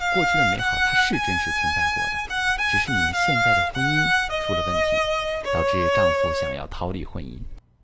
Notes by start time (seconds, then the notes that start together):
0.00 F5
0.58 F#5
1.12 G#5
2.29 F#5
2.58 G#5
2.86 F#5
3.12 F5
3.74 F#5
4.29 D#5
5.44 C#5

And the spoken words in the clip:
过去的美好它是真实存在过的，只是你们现在的婚姻出了问题，导致丈夫想要逃离婚姻。